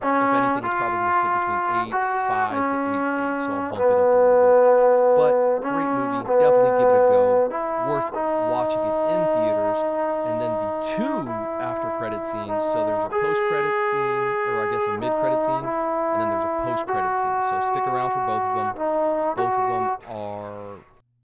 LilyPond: \new Staff \with { instrumentName = "trombone" } { \time 4/4 \tempo 4 = 96 cis'4 f'2 fis'4 | cis'2 b2~ | b4 cis'4 b2 | e'4 dis'2.~ |
dis'2 e'2 | dis'4 gis'2. | dis'4 e'2 fis'4~ | fis'2 dis'4 fis'4 | }